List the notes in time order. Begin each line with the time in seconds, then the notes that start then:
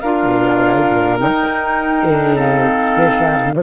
0.00 D4 F4 A#4 F5
1.18 D#4 G5
2.09 D4
2.35 C4 A4 F5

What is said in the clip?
eh, la hora del programa. Eh, César, no